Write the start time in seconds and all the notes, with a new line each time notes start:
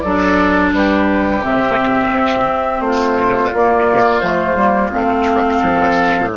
0.00 F#3 D4 A4 D5
0.72 G3 G4 B4
1.42 C3 C4 E5
2.10 C4
2.80 A3 F4 C5
3.53 A#3 D5
4.19 F3 A3 C5
4.55 G3 A#3
4.91 A3 C4 F5
5.58 F3 A4